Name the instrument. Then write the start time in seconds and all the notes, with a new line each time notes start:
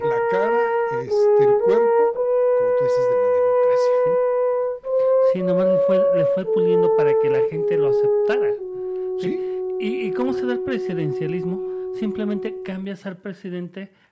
horn
0.00 A#4
1.07 G#4
1.60 A#4
2.15 B4
4.83 C5
5.37 C#5
6.44 A4
7.50 G#4
8.57 F#4